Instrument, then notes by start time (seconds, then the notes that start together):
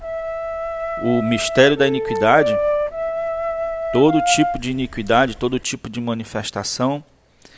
flute
0.00 E5
1.75 A4
2.31 D5
2.90 E5
4.03 F5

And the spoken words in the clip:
o mistério da iniquidade todo tipo de iniquidade, todo tipo de manifestação